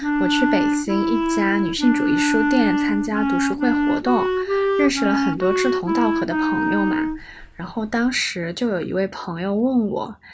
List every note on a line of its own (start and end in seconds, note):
0.00 0.85 D4
0.85 1.75 E4
1.77 3.10 D4
3.10 3.55 C#4
3.56 4.01 D4
4.02 4.45 F#4
4.45 4.90 G4
4.91 5.36 C#4
5.36 5.81 F#4
5.82 6.26 E4
6.26 7.16 D#4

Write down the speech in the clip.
我去北京一家女性主义书店参加读书会活动，认识了很多志同道合的朋友嘛。然后当时就有一位朋友问我，